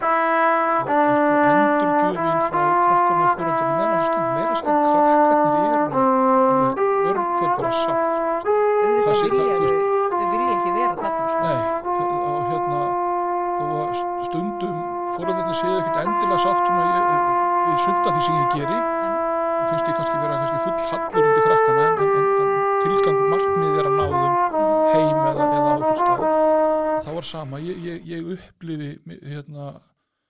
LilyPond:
\new Staff \with { instrumentName = "trombone" } { \time 4/4 \tempo 4 = 71 e'4 d'4. e'8 f'4 | e'4. d'4. c'4 | g'8 f'8 e'4 gis'4 g'4 | f'4 e'4 f'2~ |
f'2 e'4 f'4~ | f'2 e'2~ | e'4 a'4 g'2~ | g'8 f'8 dis'4 d'8 dis'16 f'16 dis'4 | }